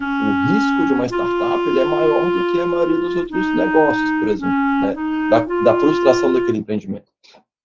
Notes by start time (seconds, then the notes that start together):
0.00 C#4
1.09 F4
3.29 D#4
4.37 C#4
4.92 D#4
5.46 F4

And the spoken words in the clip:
o risco de uma startup, ele é maior do que a maioria dos outros negócios, por exemplo, né? Da, da frustração daquele empreendimento,